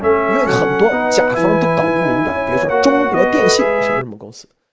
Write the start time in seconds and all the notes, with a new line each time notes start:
0.00 A3 C#4 A4 E5
0.46 F#3 F#5
0.88 B3 D#4 B4
1.32 E3 E4 G#5
1.79 E4
2.02 D#4
2.26 C#4 C#5
2.49 B3
2.69 A#3 F#4 F#5
3.13 B3 B4 D#5
3.37 A3
3.58 G#3 G#4 E5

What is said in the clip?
因为很多甲方都搞不明白。比如说中国电信什么什么公司，